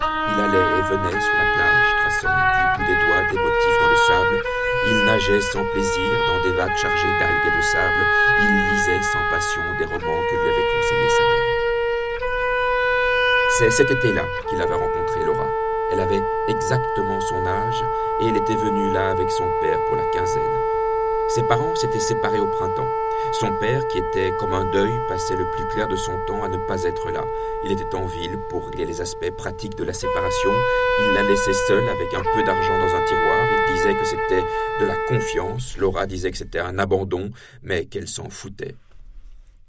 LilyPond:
\new Staff \with { instrumentName = "oboe" } { \time 4/4 \tempo 4 = 54 dis'4 gis'4 fis'8 gis'8 ais'4 | b'4 ais'4 gis'2~ | gis'4 ais'2 b'4~ | b'4 a'2.~ |
a'1~ | a'1~ | a'2. b'4~ | b'4 a'2. | }